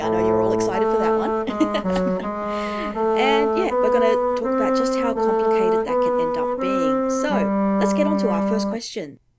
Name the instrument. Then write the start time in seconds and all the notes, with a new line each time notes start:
bassoon
0.00 A2
0.72 A3
1.48 G#3
1.83 F#3
2.21 G#3
2.93 A3
3.68 B3
4.42 C4
5.15 A3
5.85 B3
6.57 C4
7.29 G3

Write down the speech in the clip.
I know you're all excited for that one. and yeah, we're going to talk about just how complicated that can end up being. So, let's get on to our first question.